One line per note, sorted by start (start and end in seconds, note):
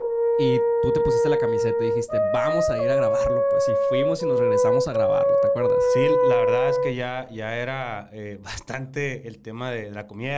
0.00 2.08 A#4
2.08 2.78 D#5
2.78 4.18 C#5
4.18 4.88 B4
4.91 5.58 C#5
5.58 6.97 B4